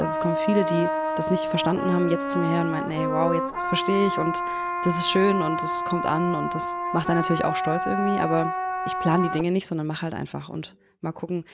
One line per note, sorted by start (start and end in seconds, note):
0.00 1.75 D#4
1.75 2.93 C#4
2.94 3.52 C4
3.55 7.04 F4
7.04 9.40 F#4